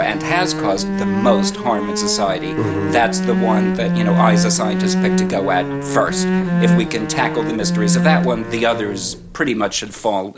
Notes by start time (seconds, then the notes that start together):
0.00 D#3
0.77 G3
1.52 G#3
2.27 D#3
3.01 F#3
3.78 F3
4.56 F#3
5.31 C#3
6.08 F#3
6.45 F3
6.83 D#3
7.59 F3
8.33 A#2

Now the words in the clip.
and has caused the most harm in society. Mm-hmm. That's the one that you know I, as a scientist, pick to go at 1st mm-hmm. If we can tackle the mysteries of that one, the others pretty much should fall